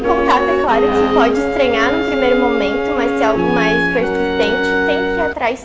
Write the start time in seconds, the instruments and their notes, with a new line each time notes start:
0.00 tuba A#3, viola C#4, horn F4, oboe C#5
0.33 horn C#4, viola F#4
0.67 tuba G#3, viola C4, horn G#4, oboe D#5
1.33 tuba C#4, viola C#4, oboe F5
3.35 tuba F3, oboe G#5
3.98 tuba F#3, horn A#4, oboe F#5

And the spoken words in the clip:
contato. É claro que é. pode estranhar no primeiro momento, mas se é algo mais persistente, tem que ir atrás